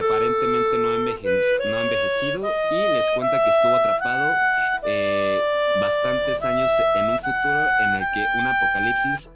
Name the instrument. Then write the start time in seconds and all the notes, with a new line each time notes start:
clarinet
0.00 A4
1.23 B4
1.59 C#5
2.42 D#5
3.20 E5
4.00 F#5
4.82 D5
6.40 E5
7.22 F#5
7.99 G5